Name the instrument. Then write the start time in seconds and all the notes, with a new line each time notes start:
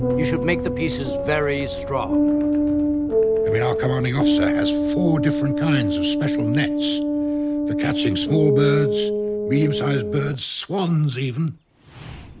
tuba
0.00 B3
1.03 C#4
2.07 D4
3.09 A3
4.17 D4
8.26 G#3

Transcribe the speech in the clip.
You should make the pieces very strong. I mean, our commanding officer has four different kinds of special nets for catching small birds, medium sized birds, swans even.